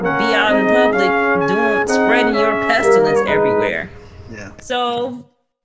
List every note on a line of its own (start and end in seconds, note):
0.00 0.47 A#3
0.00 0.49 C#4
0.00 0.47 A#4
0.00 0.45 F#5
0.45 0.92 C4
0.45 0.93 D#4
0.45 2.78 G#4
0.45 0.92 D#5
0.92 1.85 C#4
0.92 1.86 C#4
0.92 1.39 F5
1.40 1.86 G#5
1.87 2.32 C4
1.87 2.32 D#4
1.87 2.33 F#5
2.32 2.78 C#4
2.32 3.02 E5
2.78 3.27 G3
2.78 3.26 A#3
2.78 3.25 A#4
3.05 3.15 D#5
3.15 3.26 C#5
3.26 3.74 G#3
3.26 3.73 D#4
3.26 3.75 G#4
3.26 3.73 B4